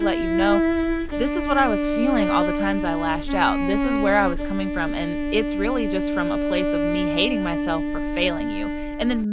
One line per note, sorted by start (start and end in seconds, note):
0.00 1.08 E4
1.10 3.26 D4
3.26 4.35 C#4
4.37 9.24 D4